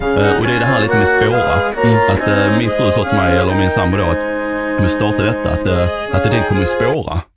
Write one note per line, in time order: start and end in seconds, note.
0.00 0.42 C#3
0.00 0.21 C#4
0.00 0.42 G#4
0.00 0.21 F5
0.21 0.42 D#4
0.21 0.42 F#5
0.42 0.64 C#4
0.42 0.88 F4
0.42 1.28 C#5
0.42 0.86 G#5
0.66 0.86 C4
0.86 1.30 A#3
0.86 1.30 F#4
0.86 1.29 F#5
1.28 1.74 G#3
1.28 1.74 G#4
1.28 1.72 B4
1.28 1.73 F5
1.74 2.18 A#3
1.74 1.93 F#4
1.74 2.17 C#5
1.74 2.18 A#5
1.93 2.15 F4
2.18 2.61 C4
2.18 2.62 D#4
2.18 2.38 D#5
2.18 2.61 G#5
2.38 2.60 C#5
2.62 3.04 G#3
2.62 3.49 G#4
2.62 3.05 C5
2.62 3.02 D#5
3.02 3.48 C#4
3.02 3.26 C#5
3.02 3.46 F5
3.26 3.46 C5
3.46 3.92 D#4
3.46 5.65 D#4
3.46 3.89 A#4
3.46 3.90 G5
3.90 6.07 G#3
3.90 6.07 C5
3.90 5.64 G#5
5.65 6.95 G#4
5.65 6.09 D#5
6.07 6.28 C#4
6.07 6.50 C#5
6.07 6.31 F5
6.28 6.50 D#4
6.28 6.52 G5
6.52 6.95 F4
6.52 6.95 C5
6.52 6.95 G#5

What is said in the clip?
eh, och det är det här lite med spåra. Mm. Att eh, min fru sa till mig, eller min sambo då, att vi startar detta, att, eh, att den kommer att spåra.